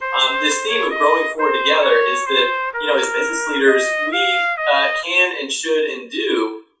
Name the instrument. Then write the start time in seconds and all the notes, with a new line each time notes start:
trumpet
0.00 C5
0.67 C#5
0.90 D#5
1.38 C5
1.81 C#5
2.26 C5
2.73 A#4
3.66 D#5
4.11 F5
4.57 D#5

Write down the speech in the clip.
um, this theme of growing forward together is that, you know, as business leaders, we uh, can and should and do